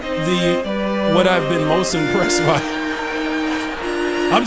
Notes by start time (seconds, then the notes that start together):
0.00 C4 D#4 C5 D#5
0.29 F4
0.64 G3 G4 B4 D5
1.26 C4 C5 D#5
1.90 D4 F4 A#4 F5
2.54 D#4 G5
3.81 D4 F4 A#5